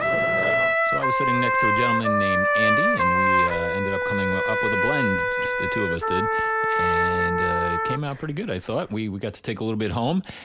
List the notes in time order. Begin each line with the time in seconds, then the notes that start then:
0.00 E5
1.02 C5
2.03 D5
2.98 C5
3.49 B4
6.01 A4